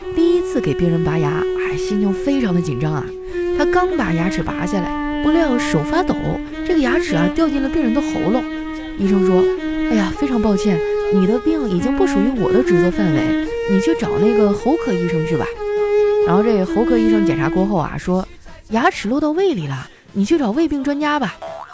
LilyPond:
\new Staff \with { instrumentName = "viola" } { \time 4/4 \tempo 4 = 108 fis'1~ | fis'2 f'4 dis'4 | d'2.~ d'8. dis'16~ | dis'16 f'8 d'8 dis'2~ dis'8.~ |
dis'16 fis'4 dis'4 gis'4.~ gis'16~ | gis'4~ gis'16 cis'4 fis'8 f'8 dis'8.~ | dis'16 ais'4 gis'4 ais'4.~ ais'16 | gis'2 e'2 | }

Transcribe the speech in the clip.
第一次给病人拔牙，哎，心情非常的紧张啊。他刚把牙齿拔下来，不料手发抖，这个牙齿啊掉进了病人的喉咙。医生说：“哎呀，非常抱歉，你的病已经不属于我的职责范围，你去找那个喉科医生去吧。”然后这喉科医生检查过后啊，说：“牙齿落到胃里了，你去找胃病专家吧。”